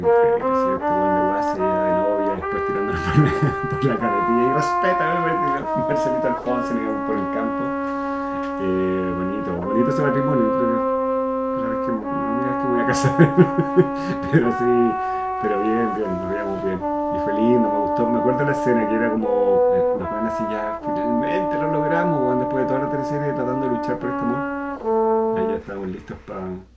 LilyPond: \new Staff \with { instrumentName = "trombone" } { \time 4/4 \tempo 4 = 75 ais8 c'8 d'4 dis'4 g'4~ | g'4 f'2 dis'4 | cis'1 | c'2. cis'4~ |
cis'2 fis'2 | e'4 d'2. | b4 e'4 d'2~ | d'2 cis'4 a4 | }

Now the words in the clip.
increíble, así este weón de guase, de novia, después tirándonos por la, carretilla y respétame, Marcelito Alfonso, íbamos por el campo. Eh, bonito, bonito ese matrimonio, creo que la, la única vez que me voy a casar. pero sí, pero bien, bien, nos veíamos bien. Y fue lindo, me gustó, me acuerdo de la escena que era como eh, los jóvenes así ya finalmente lo logramos, después de toda la teleserie tratando de luchar por este amor. Ahí ya estábamos listos pa-